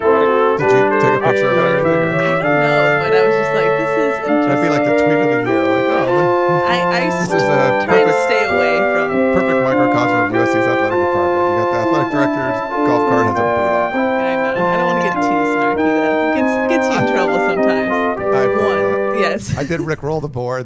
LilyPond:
<<
  \new Staff \with { instrumentName = "trumpet" } { \time 4/4 \tempo 4 = 99 a'4 b'8 c''8 d''4 e''4 | f''4 e''2 f''4~ | f''4 g''4 a''2 | g''4 f''2 e''4 |
f''4 g''4 a''2~ | a''2 g''2 | a''4 f''4 g''4 gis''8 g''8~ | g''8 f''8 dis''4 d''2 | }
  \new Staff \with { instrumentName = "horn" } { \time 4/4 e'8 fis'8 g'8 a'8 b'4. cis''8 | d''4 cis''2 d''4~ | d''4 c''2. | b'4 c''4 d''4 c''4~ |
c''8 b'8 c''2. | e''4 a'4 d''4 c''4~ | c''4 ais'2 c''4 | g'4. a'8 b'2 | }
  \new Staff \with { instrumentName = "trombone" } { \time 4/4 c'4 d'4 g'2 | a'1 | ais'4 g'4 f'4. e'8 | d'4 a'4 g'2 |
f'4 g'4 f'2 | e'4 f'2 e'4 | f'2 dis'2 | d'4 dis'8 f'8 g'2 | }
  \new Staff \with { instrumentName = "tuba" } { \time 4/4 a4 g4. f8 e4 | d4 a2 d'4~ | d'4 e'4 f'4 f4 | g4 a4 b4 c'4 |
d'4 e'4 f'4. e'8 | d'8 cis'8 d'8 c'8 ais4 c'4 | f4 d'4 dis'4 c'4 | b4 c'4 g2 | }
>>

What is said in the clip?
what a Did you take a Oh, picture of it or anything? Or I don't know, but I was just like, this is interesting. that'd be like the tweet of the year. Like, oh, I I this st- is a try and perfect, stay away from. perfect microcosm of USC's athletic department. You got the athletic director's golf cart has a boot on it. Yeah, I know. I don't want to get too snarky though. It gets gets you in trouble sometimes. I've one. done that. Yes. I did Rick roll the board.